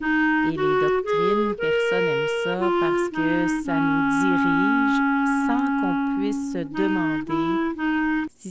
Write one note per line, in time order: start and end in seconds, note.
0.00 0.52 D#4
0.54 1.03 F#4
1.03 1.54 G#4
1.58 2.58 A#4
2.58 3.10 F4
3.11 3.63 D#4
3.63 6.71 C#4
6.71 7.23 D#4
7.26 7.75 E4
7.75 8.26 D#4